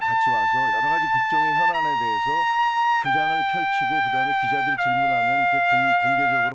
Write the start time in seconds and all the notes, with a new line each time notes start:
0.00 A5
1.73 A#5
3.04 G5
4.77 F5